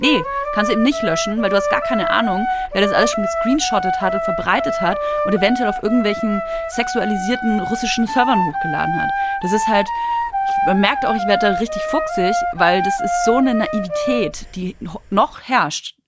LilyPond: \new Staff \with { instrumentName = "flute" } { \time 4/4 \tempo 4 = 134 b'8 cis''8 d''4 e''4 d''4 | e''4 fis''4 d''4 e''4 | fis''4 e''4 fis''16 e''8. d''4 | fis''4 e''2 fis''4~ |
fis''2 a''4 g''4~ | g''4 a''4 ais''4 g''4 | gis''8 g''8 f''4 dis''4 f''4 | g''4 f''4 dis''4 d''4 | }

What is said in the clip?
Nee, kannst du eben nicht löschen, weil du hast gar keine Ahnung, wer das alles schon gescreenshottet hat und verbreitet hat und eventuell auf irgendwelchen sexualisierten russischen Servern hochgeladen hat. Das ist halt, ich, merkt auch, ich werde da richtig fuchsig, weil das ist so eine Naivität, die noch herrscht.